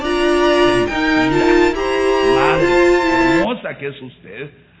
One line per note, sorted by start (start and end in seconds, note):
0.00 0.87 D4
0.00 0.90 F4
0.00 0.86 D5
0.00 0.86 A#5
0.86 1.71 D#4
0.86 1.31 D#4
0.86 1.75 A#4
0.86 1.29 G5
1.31 1.74 F4
1.31 1.74 A5
1.71 2.57 E4
1.71 2.59 G4
1.71 2.59 A#5
1.77 3.45 C5
2.59 3.02 F4
2.59 3.45 F4
2.59 3.45 A5
3.02 3.45 E4